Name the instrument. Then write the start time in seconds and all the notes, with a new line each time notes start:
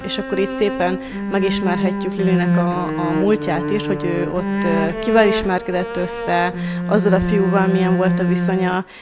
cello
0.00 C4
1.11 G3
2.17 F3
2.74 D#3
3.27 D3
4.35 G3
4.90 A3
5.44 A#3
6.53 F3